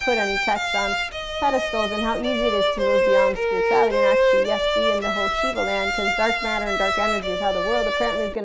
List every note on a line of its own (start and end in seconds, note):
0.00 0.55 G5
0.55 1.11 F5
1.11 2.22 D#5
2.23 2.78 D5
2.78 3.33 C5
3.35 3.90 A#4
3.90 4.44 C5
4.44 5.00 D5
5.02 5.55 E5
5.55 6.66 F5
6.66 7.21 E5
7.22 8.33 D5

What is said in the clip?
put any text on pedestals and how easy it is to move beyond spirituality and actually, yes, be in the whole Shiva land because dark matter and dark energy is how the world apparently is going